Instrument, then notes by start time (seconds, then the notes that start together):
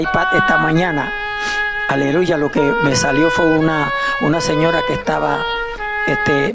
oboe
0.03 F#4
0.74 G#4
2.55 A#4
2.90 B4
3.59 C#5
4.32 B4
5.05 A#4
5.78 G#4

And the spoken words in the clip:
iPad esta mañana, aleluya, lo que me salió fue una, una señora que estaba este,